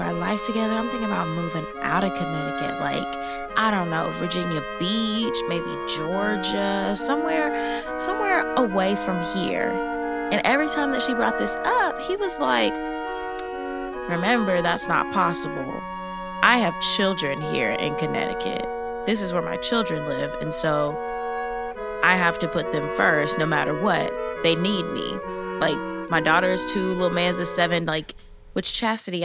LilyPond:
<<
  \new Staff \with { instrumentName = "flute" } { \time 4/4 \tempo 4 = 69 dis''2 f''2 | dis''2 cis''4 fis''4 | f''4 dis''4 f''2 | dis''2 fis''2 |
gis''2 ais''2 | fis''2 dis''4. e''8 | fis''4 e''2 dis''4 | cis''2 b'4 cis''4 | }
  \new Staff \with { instrumentName = "oboe" } { \time 4/4 c''2 cis''2 | c''2 ais'2~ | ais'8 gis'8 fis'4 b'4 ais'8 gis'8 | fis'2 ais'2 |
dis''4 cis''2.~ | cis''2 b'2 | cis''4 b'4 cis''4. b'8~ | b'4 ais'4 b'2 | }
  \new Staff \with { instrumentName = "clarinet" } { \time 4/4 gis'1~ | gis'2 f'4 dis'4 | d'4 dis'2 d'4 | ais2 dis'4 fis'4~ |
fis'4 f'4 fis'2~ | fis'1~ | fis'4 gis'4 fis'4. gis'16 a'16 | gis'4 fis'8 e'8 dis'4 gis'4 | }
  \new Staff \with { instrumentName = "bassoon" } { \time 4/4 gis2 cis'2 | gis2 ais8 gis8 fis8 gis8 | ais4 b8 ais8 gis4 ais4 | dis2 dis'4. cis'8 |
b4 cis'4 fis2 | ais2 b2 | ais4 gis4 ais4 b4 | e4 fis4 b,4 f4 | }
>>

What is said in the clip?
our life together. I'm thinking about moving out of Connecticut. Like, I don't know, Virginia Beach, maybe Georgia, somewhere, somewhere away from here. And every time that she brought this up, he was like, Remember, that's not possible. I have children here in Connecticut. This is where my children live. And so I have to put them first no matter what. They need me. Like my daughter is two, little man's is seven, like which Chastity,